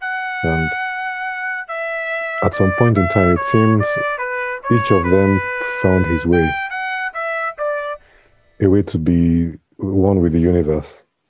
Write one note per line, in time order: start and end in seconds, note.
0.00 1.67 F#5
1.67 2.51 E5
2.52 2.94 D5
2.95 3.35 E5
3.35 3.77 C#5
3.79 4.18 D5
4.18 4.60 B4
4.63 5.03 C#5
5.03 6.29 B4
6.31 6.70 G5
6.70 7.12 F#5
7.13 7.55 E5
7.58 8.00 D5